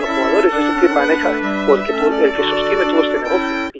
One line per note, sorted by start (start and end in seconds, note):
0.00 0.47 C#4
0.00 0.47 E4
0.00 0.94 A4
0.00 0.46 E5
0.47 1.85 D4
0.47 0.74 D4
0.47 1.41 F#5
0.74 0.95 C#4
0.94 1.18 B3
0.94 1.87 B4
1.20 1.42 A3
1.42 1.87 G3
1.42 2.10 E5
1.87 2.33 A3
1.87 2.33 C#4
1.87 3.70 A4
2.10 3.24 D5
2.33 2.80 D3
2.33 3.24 F#4
2.80 3.25 D4
3.24 3.70 C#4
3.24 3.70 E4
3.24 3.70 G5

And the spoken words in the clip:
los jugadores, es el que maneja o el que pu- el que sostiene todo este negocio. Y